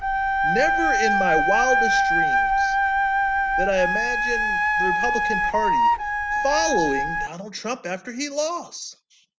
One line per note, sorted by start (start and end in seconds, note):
0.00 3.74 G5
3.74 5.51 G#5
5.51 5.95 A#5
5.97 7.27 G#5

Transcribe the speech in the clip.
Never in my wildest dreams that I imagine the Republican Party following Donald Trump after he lost.